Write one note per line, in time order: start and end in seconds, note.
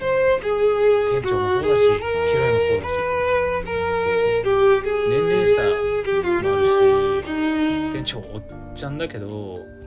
0.00 0.40 C5
0.43 1.23 G#4
1.24 1.63 F#4
1.63 2.00 G#4
2.00 2.80 A#4
2.82 3.62 B4
3.65 4.44 A#4
4.44 4.84 G4
4.84 6.04 G#4
6.05 6.23 G4
6.23 6.43 F4
6.43 7.23 G4
7.25 8.05 D#4